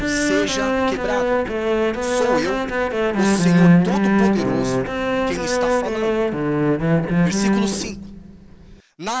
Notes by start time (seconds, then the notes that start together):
0.00 D4
0.47 C4
0.96 B3
1.48 A3
1.94 B3
2.44 C4
2.69 B3
2.91 A3
3.14 G3
3.38 F3
3.90 G3
4.37 C3
4.86 C4
5.36 B3
5.85 A3
6.32 D3
6.79 E3
7.09 F3
7.30 G3